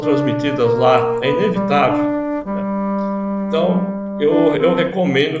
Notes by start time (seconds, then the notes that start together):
0.00 D4
0.62 A#3
1.22 B3
1.53 G3
1.86 D4
2.44 G3
4.27 D4
4.58 C4